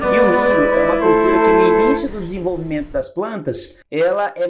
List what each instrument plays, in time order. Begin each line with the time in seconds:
0.00 bassoon G#3, cello B3, flute B4, trumpet D5
0.51 cello E4
0.99 bassoon A3, flute A4, trumpet C5